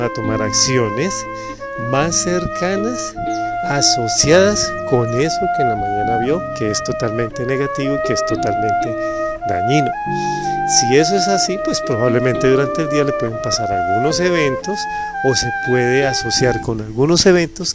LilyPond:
\new Staff \with { instrumentName = "flute" } { \time 4/4 \tempo 4 = 115 c''2. cis''4 | dis''2 f''2 | dis''2 f''4 fis''4 | dis''2 cis''4 dis''4 |
f''4 dis''4 f''4 gis''4 | g''4 f''4 dis''2 | d''4. dis''8 f''4 c''4 | gis''4 g''2. | }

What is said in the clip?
va a tomar acciones más cercanas asociadas con eso que en la mañana vio, que es totalmente negativo y que es totalmente dañino. Si eso es así, pues probablemente durante el día le pueden pasar algunos eventos o se puede asociar con algunos eventos